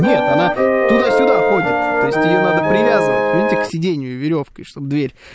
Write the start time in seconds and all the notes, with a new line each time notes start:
0.00 B3 D4 D5 G5
0.55 C4 G4 C5 D#5
0.82 A#3
1.06 A3 D#4 F5
1.60 A#3 D4 A#4
2.11 D#3 D#4 G5
2.62 G#3 C5 G#5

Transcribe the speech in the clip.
нет, она туда-сюда ходит. То есть ее надо привязывать, понимаете, к сидению веревкой, чтобы дверь